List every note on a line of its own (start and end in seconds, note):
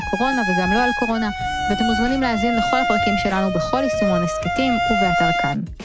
0.00 1.11 G#5
1.14 2.21 F#5
2.21 3.32 F5
3.34 4.44 D#5
4.44 5.55 F5